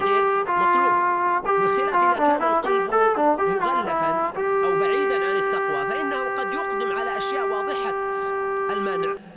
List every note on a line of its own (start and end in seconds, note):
0.00 0.46 G4
0.47 1.43 F4
1.45 1.92 G4
1.92 2.16 F4
2.17 2.40 D4
2.40 2.64 E4
2.65 2.89 G4
2.91 3.16 A4
3.16 3.38 D4
3.38 3.60 G4
3.60 3.85 F4
3.86 4.34 E4
4.35 9.17 G4